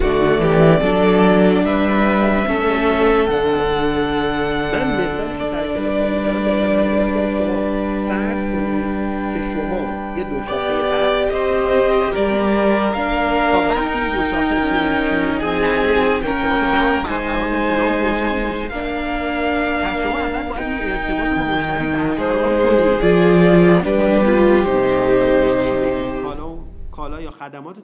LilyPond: <<
  \new Staff \with { instrumentName = "violin" } { \time 4/4 \tempo 4 = 73 d''2 e''2 | fis''2~ fis''8 d''4.~ | d''4.~ d''16 g''2~ g''16~ | g''4.~ g''16 dis''4 d''4 f''16~ |
f''8. g''2 gis''4 g''16~ | g''8. gis''2 f''4~ f''16~ | f''4 g''2 c''4 | d''4 b'4 c''2 | }
  \new Staff \with { instrumentName = "violin" } { \time 4/4 fis'8 g'8 a'4 b'4 a'4~ | a'2. b'4~ | b'1~ | b'8. d''4 c''4 ais'4~ ais'16~ |
ais'2~ ais'8. gis'4 ais'16~ | ais'8. c''2 ais'4~ ais'16~ | ais'2. gis'4~ | gis'4 g'2. | }
  \new Staff \with { instrumentName = "viola" } { \time 4/4 a4 d'2 cis'4 | d'1~ | d'1~ | d'8. g'2. d'16~ |
d'8. dis'2. cis'16~ | cis'8. dis'2 d'4~ d'16~ | d'4 dis'2. | f'4 d'8 f'8 dis'2 | }
  \new Staff \with { instrumentName = "cello" } { \time 4/4 d8 e8 fis4 g4 a4 | d2. g4~ | g1~ | g8. b4 c'4 g4 ais16~ |
ais8. dis'4 cis'4 c'4 ais16~ | ais8. gis2 ais4~ ais16~ | ais4 dis'4 dis4 gis4 | f4 g4 c2 | }
>>